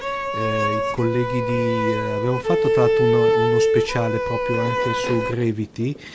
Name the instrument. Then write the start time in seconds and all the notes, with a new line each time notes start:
violin
0.00 C#5
0.98 B4
2.43 A4
3.88 B4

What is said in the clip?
eh, i colleghi di... Eh, abbiamo fatto tra l'altro uno, uno, speciale proprio anche su Gravity